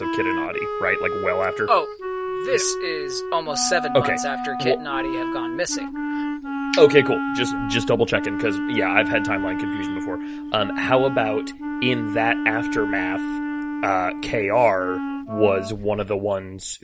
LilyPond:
\new Staff \with { instrumentName = "clarinet" } { \time 4/4 \tempo 4 = 122 e'4 gis'2. | fis'2. b4~ | b2 e'4. d'16 cis'16 | d'4 cis'2.~ |
cis'8 d'2.~ d'8~ | d'4. cis'2 d'8~ | d'1~ | d'2 cis'4 a4 | }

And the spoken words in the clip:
of Kit and Audie, right? Like well after. Oh, this is almost seven Okay. months after Kit and Audie have gone missing. Okay, cool. Just just double checking because yeah, I've had timeline confusion before. Um, how about in that aftermath, uh, Kr was one of the ones